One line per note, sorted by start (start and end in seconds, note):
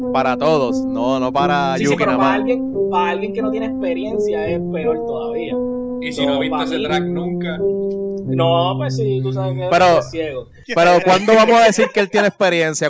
0.00 0.66 B3
0.66 1.35 C4
1.38 2.03 F3
2.03 2.72 C4
2.73 3.39 G3
3.39 4.08 C4
4.11 4.46 G#3
4.46 4.81 F3
4.82 5.49 A#3
5.49 6.17 B3
6.17 6.86 C4
6.87 7.56 F3
7.57 8.25 G3
8.25 9.63 C3